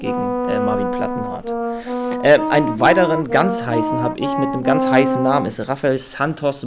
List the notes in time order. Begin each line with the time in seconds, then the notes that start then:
0.00 B3
1.40 A#3
1.83 B3
2.32 D#4
2.76 E4
3.25 A#3
3.68 D#4
4.16 C#4
4.60 C4